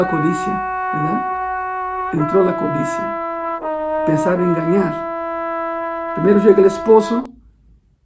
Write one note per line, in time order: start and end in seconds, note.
0.00 2.17 F#4
2.19 3.61 E4
3.61 4.34 D#4
4.34 7.24 E4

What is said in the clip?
a codícia, verdade? entró la codicia, pensar en engañar. Primero llega el esposo